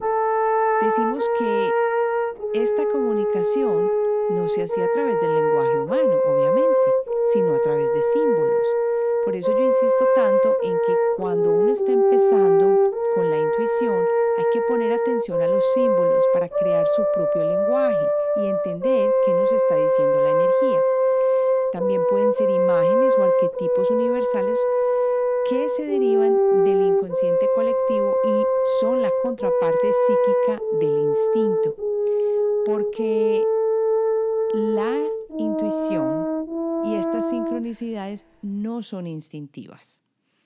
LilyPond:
\new Staff \with { instrumentName = "horn" } { \time 4/4 \tempo 4 = 51 a'4 ais'4 gis'2 | ais'4 c''4 ais'2 | c''4 ais'8 gis'8 g'4 ais'4~ | ais'4 c''4 d''2 |
c''2~ c''8 b'8 c''4 | b'2 g'4 c''4~ | c''4 b'4 a'4 gis'4 | a'2 dis'4 e'4 | }